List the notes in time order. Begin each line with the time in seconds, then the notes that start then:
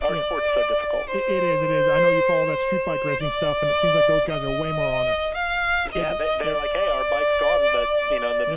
0.00 D5
1.07 C5
3.20 D5
4.29 D#5
5.34 F5
5.92 D#5
6.42 D5